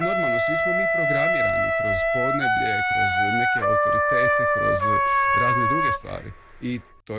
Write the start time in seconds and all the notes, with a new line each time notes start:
0.00 E5
2.40 F#5
3.61 D5
4.80 C#5